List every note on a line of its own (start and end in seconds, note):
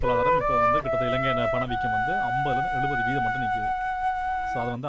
0.02 0.40 B4
0.40 0.81 D5
0.83 1.66 E5
1.67 4.75 F#5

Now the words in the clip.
பொருளாதாரம் இப்போ வந்து கிட்டத்தட்ட இலங்கையின பணவீக்கம் வந்து ஐம்பதுலேருந்து எழுபது வீதம் மட்டும் நிற்கிது ஸோ அது வந்து